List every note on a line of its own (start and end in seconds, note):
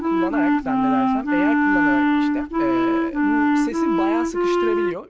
0.00 0.29 E4
0.29 0.60 D4
0.62 1.23 C4
1.23 2.46 D4
2.50 3.11 E4
3.11 3.69 D4
3.69 4.31 E4
4.31 4.93 F4